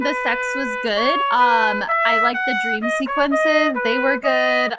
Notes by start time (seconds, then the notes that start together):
0.00 B4
0.95 C#5
1.38 B4
1.87 E5
2.33 F#5
2.81 D#5
3.06 C#5
3.30 D#5
3.74 B4
4.23 D#5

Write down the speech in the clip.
The sex was good. Um, I liked the dream sequences; they were good.